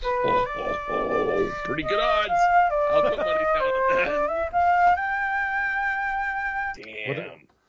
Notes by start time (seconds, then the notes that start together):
0.02 B4
0.45 D5
1.81 D#5
2.27 F5
2.69 D5
3.18 D#5
3.59 C5
4.05 D5
4.27 E5
4.52 F5
4.95 G5